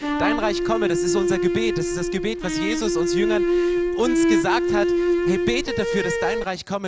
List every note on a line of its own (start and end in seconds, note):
0.01 0.41 D4
0.41 2.41 F4
2.41 2.81 D#4
2.82 4.03 F4
4.04 4.44 E4
4.44 5.65 F4
5.66 6.44 A#4